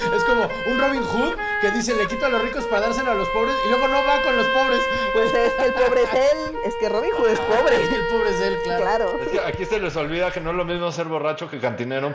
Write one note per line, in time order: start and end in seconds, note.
0.00 0.47 A#4
0.48 0.95 C5
0.95 1.36 A#4
1.36 1.83 G#4
1.88 2.08 C#5
2.08 2.55 C5
2.57 2.80 A#4
2.80 6.52 C5
6.53 9.79 A#4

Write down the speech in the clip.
Es como un Robin Hood que dice le quito a los ricos para dárselo a los pobres y luego no va con los pobres. Pues es que el pobre es él. Es que Robin Hood es pobre. Es que el pobre es él, claro. Claro. Es que aquí se les olvida que no es lo mismo ser borracho que cantinero,